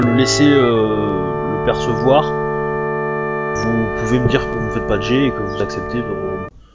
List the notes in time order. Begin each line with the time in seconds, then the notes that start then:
0.00 A2 C#4 G4 E5
0.72 D3 A3 F#4 D5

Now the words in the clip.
le laisser euh, le percevoir, vous pouvez me dire que vous ne faites pas de jet et que vous acceptez de, re-